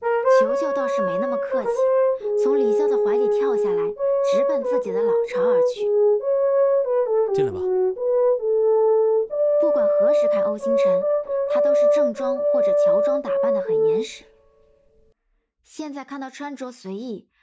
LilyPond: \new Staff \with { instrumentName = "horn" } { \time 4/4 \tempo 4 = 136 ais'8 c''8 cis''2~ cis''8 c''16 ais'16 | c''4 gis'2.~ | gis'4 cis''4. b'8 ais'4 | b'4 gis'4 cis''4. b'8 |
a'8 g'8 fis'4 b'4 a'4~ | a'4 d''2. | cis''4 d''8 cis''8 d''4. cis''8 | d''2 cis''4 a'4 | }